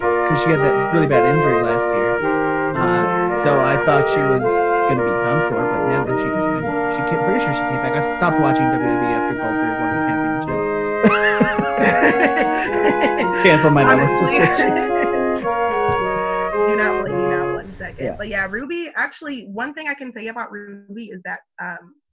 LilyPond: <<
  \new Staff \with { instrumentName = "flute" } { \time 4/4 \tempo 4 = 109 d''4 dis''4 f''8 dis''8 d''4 | c''2 d''4 dis''4 | f''4 d''4 ais'4 dis''4 | f''2. g''4 |
gis''4 g''2 dis''4~ | dis''4 f''4 fis''4 gis''4 | ais''4 gis''4 fis''4 f''8 dis''8 | f''8 fis''8 dis''2 cis''4 | }
  \new Staff \with { instrumentName = "trumpet" } { \time 4/4 ais'2 c''4 ais'4~ | ais'4 a'4 ais'2 | c''4 ais'4 f'4 ais'4~ | ais'1~ |
ais'2. c''4~ | c''4 cis''2 b'4 | ais'4 c''4 cis''8 gis'4. | cis''2 c''4 gis'4 | }
  \new Staff \with { instrumentName = "saxophone" } { \time 4/4 f'4 g'4 f'2 | g'4 f'2 g'4 | f'2 d'4 dis'4 | d'2. dis'4 |
f'4 dis'2. | gis'2 cis'8 dis'8 f'4~ | f'8 dis'4 f'4 dis'8 f'4 | ais'2 gis'8 fis'8 f'4 | }
  \new Staff \with { instrumentName = "tuba" } { \time 4/4 ais4 g4 a4 ais4 | dis4 f4 ais4 a8 g8 | a4 ais4. gis8 g8 dis8 | ais2. dis'4 |
d'4 dis'4 dis4 gis4~ | gis4 cis'8 b8 ais4 gis4 | fis4 gis4 ais8 c'8 cis'8 c'8 | ais8 gis8 fis4 gis4 cis4 | }
>>